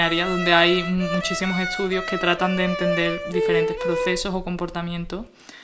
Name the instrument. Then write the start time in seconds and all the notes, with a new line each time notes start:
violin
0.00 E5
0.99 D5
1.20 E5
1.41 F#5
1.91 E5
2.37 D5
3.32 A4
3.76 B4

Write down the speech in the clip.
área, donde hay muchísimos estudios que tratan de entender diferentes procesos o comportamientos,